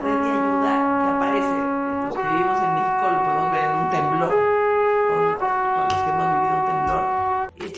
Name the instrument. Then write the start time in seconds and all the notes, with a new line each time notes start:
trombone
0.00 C#4
2.16 F#4
4.29 G#4
5.40 F#4